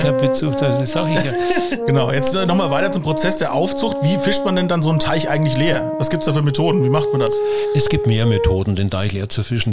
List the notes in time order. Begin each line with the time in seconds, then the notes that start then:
0.00 C4
0.44 C#4
0.85 D#4
1.30 F4
1.73 A#3
2.13 C4
2.38 A#3
2.46 C4
2.56 C#4
3.00 D#4
3.47 C#4
4.73 D#4
6.47 G#4
8.21 A#4